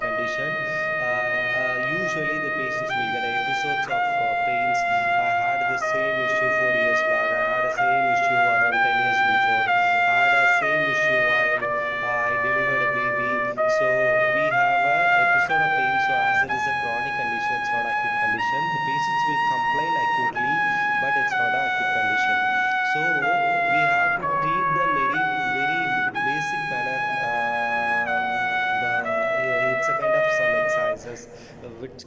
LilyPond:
\new Staff \with { instrumentName = "trumpet" } { \time 4/4 \tempo 4 = 62 dis''2. g''4 | f''2 dis''2 | f''4 g''4 f''4 dis''4 | d''2 dis''4 f''4 |
g''4 gis''2 ais''4~ | ais''4 gis''4 fis''2 | f''4 cis''4 fis''4 gis''4~ | gis''4 fis''4 e''4 dis''4 | }